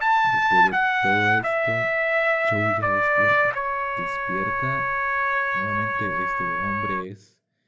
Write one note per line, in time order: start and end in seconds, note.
0.00 0.71 A5
0.72 1.42 F#5
1.43 2.81 E5
2.81 3.52 D5
3.54 7.05 C#5